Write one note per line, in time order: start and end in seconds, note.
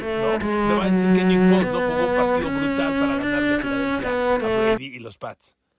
0.00 0.40 A3
0.41 0.81 G#3
0.81 1.61 F#3
1.62 2.42 B3
2.43 3.21 C#4
3.21 3.61 D4
3.62 4.02 C#4
4.03 4.40 B3
4.40 4.77 A3